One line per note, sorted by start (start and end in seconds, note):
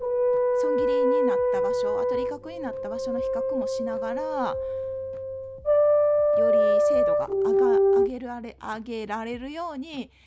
0.00 2.41 B4
2.41 5.65 C5
5.65 7.27 D5
7.28 8.09 G4